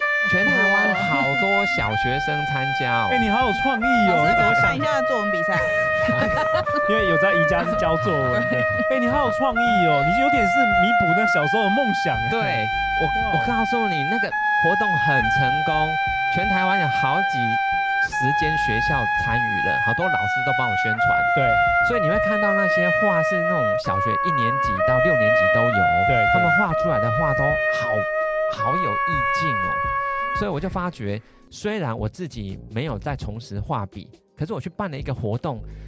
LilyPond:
\new Staff \with { instrumentName = "trumpet" } { \time 4/4 \tempo 4 = 63 d''4 f''4 g''2 | f''4 dis''2 d''4 | dis''2 f''2 | g''2. gis''4 |
g''2. gis''4~ | gis''4 fis''4 f''4 dis''4~ | dis''4 cis''4 dis''4 f''4 | dis''2 cis''2 | }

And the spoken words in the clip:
全台湾好多小学生参加哦！哎，你好有创意哦！要不要看一下作文比赛？因为有在宜家是教作文的。哎，你好有创意哦！你有点是弥补那小时候的梦想。对，我我告诉你，那个活动很成功，全台湾有好几。十间学校参与了，好多老师都帮我宣传。对，所以你会看到那些画是那种小学一年级到六年级都有。对，他们画出来的画都好好有意境哦。所以我就发觉，虽然我自己没有在重拾画笔，可是我去办了一个活动，